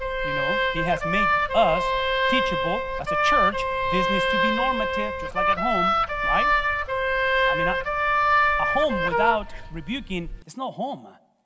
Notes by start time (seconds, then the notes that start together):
0.00 C5
1.00 D5
1.49 C5
3.05 D5
3.52 C5
5.34 D5
5.56 E5
6.08 D5
6.87 C5
7.84 D5
8.88 C5
9.11 A#4